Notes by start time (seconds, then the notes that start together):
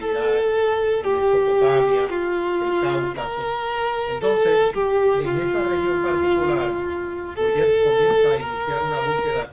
0.00 A4
1.03 G4
2.09 F4
3.16 A#4
4.21 A4
4.73 G4
5.24 F4
7.35 A4
8.40 A#4